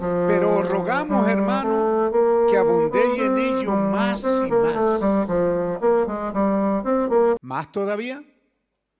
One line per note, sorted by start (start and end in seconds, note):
0.00 1.05 F3
1.08 1.61 G3
1.61 2.11 A3
2.11 2.90 A#3
2.90 3.16 B3
3.16 3.65 C4
3.65 4.18 G3
4.22 4.49 C4
4.49 4.73 A#3
4.73 4.99 A3
5.00 5.26 G3
5.27 5.79 F3
5.80 6.06 A#3
6.06 6.33 G#3
6.33 6.83 G3
6.83 7.09 C4
7.09 7.35 A#3